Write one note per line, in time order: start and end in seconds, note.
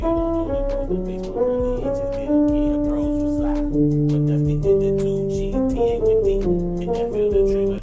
0.02 0.46 E4
0.46 0.88 C#4
0.88 1.33 F#3
1.35 1.80 B3
1.82 2.26 C#4
2.26 3.71 D4
3.71 4.61 D3
4.62 5.52 G3
5.52 5.75 C4
5.76 5.99 A#3
5.99 6.21 A3
6.21 6.43 G3
6.43 6.87 F3
6.87 7.09 A#3
7.12 7.31 G#3
7.31 7.77 G3